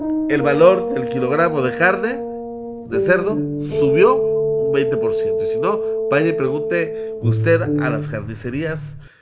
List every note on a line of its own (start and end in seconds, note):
0.00 0.38 D#4
0.38 2.89 A#3
2.92 3.29 G3
3.29 3.69 D3
3.70 7.21 A3
7.21 7.62 A2
7.64 8.04 D3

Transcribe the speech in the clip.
el valor del kilogramo de carne de cerdo subió un 20%. Y si no, vaya y pregunte usted a las carnicerías